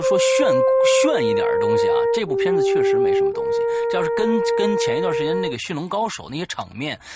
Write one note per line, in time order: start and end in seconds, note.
0.00 1.10 C5
1.10 2.21 A#4
2.26 3.33 G4
3.33 5.56 A#4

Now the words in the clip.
说炫炫一点的东西啊，这部片子确实没什么东西。这要是跟跟前一段时间那个《驯龙高手》那些场面，